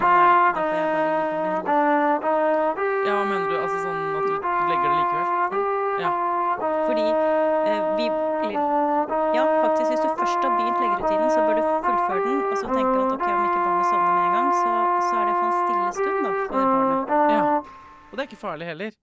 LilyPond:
\new Staff \with { instrumentName = "trombone" } { \time 4/4 \tempo 4 = 109 f'4 dis'2 d'4 | dis'4 g'2. | f'2 g'4 f'4 | dis'2.~ dis'8 d'8~ |
d'8 dis'2 f'4. | dis'4. f'8 g'4 c'4 | f'1~ | f'4 g'4 c'4 d'4 | }